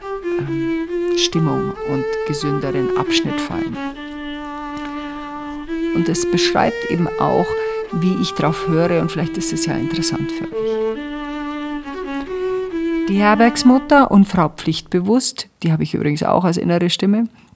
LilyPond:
\new Staff \with { instrumentName = "viola" } { \time 4/4 \tempo 4 = 137 g'8 f'8 e'4 f'4 g'4 | a'4. g'8 fis'4 e'8 d'8 | e'8 cis'8 d'2.~ | d'4 e'4 f'4 ais'4 |
a'2 g'2~ | g'4 e'2. | a4 d'2 cis'16 fis'16 cis'8 | fis'4 e'4 d'2 | }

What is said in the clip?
ähm, Stimmung und gesünderen Abschnitt fallen. Und es beschreibt eben auch, wie ich darauf höre und vielleicht ist es ja interessant für euch. Die Herbergsmutter und Frau Pflichtbewusst, die habe ich übrigens auch als innere Stimme,